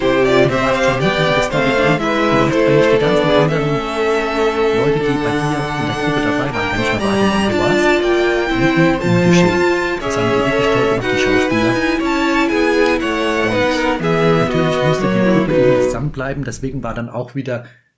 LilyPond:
<<
  \new Staff \with { instrumentName = "violin" } { \time 4/4 \tempo 4 = 120 c''8 d''8 e''8 f''8 g''4 f''4 | e''4 c''4 d''4 e''4~ | e''2 fis''2~ | fis''4 g''4 ais''4 a''4 |
g''2 a''2 | e''2 fis''4 gis''4 | a''4 gis''4 fis''2 | e''4 dis''4 cis''4 b'4 | }
  \new Staff \with { instrumentName = "violin" } { \time 4/4 g'4 c''4 d''4 c''4 | b'4 a'4. gis'8 a'4~ | a'1~ | a'4 ais'8 c''8 d''2~ |
d''4 c''2. | cis''2 b'2 | cis''4 gis'4 cis''4 b'8 ais'8 | gis'4 fis'4. e'8 dis'4 | }
  \new Staff \with { instrumentName = "viola" } { \time 4/4 e'8 f'8 g'2 c'8 d'8 | e'2 d'4 cis'4~ | cis'2 d'2~ | d'2 g'4 f'4~ |
f'4 e'4 f'2 | gis'4 a'4 fis'4 e'4~ | e'2. dis'4 | b2 ais4 fis4 | }
  \new Staff \with { instrumentName = "cello" } { \time 4/4 c4 c'4 b4 a4 | gis4 a4 b4 a4~ | a2 d2 | d'4 ais8 a8 g4 d'4 |
ais4 c'4 f4 f'4 | cis'2 dis'4 e'8 dis'8 | cis'4 b4 a4 b4 | e4 b4 fis4 b,4 | }
>>